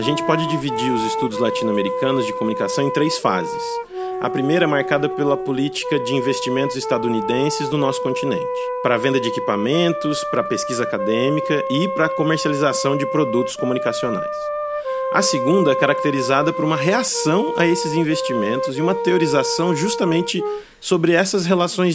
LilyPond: \new Staff \with { instrumentName = "saxophone" } { \time 4/4 \tempo 4 = 93 e'4 a'4 b'2~ | b'4 ais'4 fis'2~ | fis'4 b'4. a'4. | b'2. d''4~ |
d''4 c''2.~ | c''4 d''2 c''4~ | c''2~ c''8 ais'4. | c''4 ais'2~ ais'8 gis'8 | }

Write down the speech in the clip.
gente pode dividir os estudos latino-americanos de comunicação em três fases. A primeira é marcada pela política de investimentos estadunidenses no nosso continente, para a venda de equipamentos, para a pesquisa acadêmica e para a comercialização de produtos comunicacionais. A segunda é caracterizada por uma reação a esses investimentos e uma teorização justamente sobre essas relações